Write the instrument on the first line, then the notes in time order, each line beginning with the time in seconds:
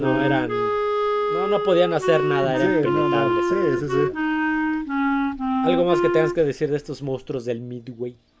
clarinet
0.00 D#4
0.46 G#4
1.98 F#4
2.49 D#4
2.82 F4
3.86 F#4
4.11 D#4
4.85 C#4
5.35 C4
5.84 F4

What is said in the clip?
no eran, no, no podían hacer nada, era Sí, no, no. impenetrable. esa Sí, sí, sí. Algo más que tengas que decir de estos monstruos del Midway.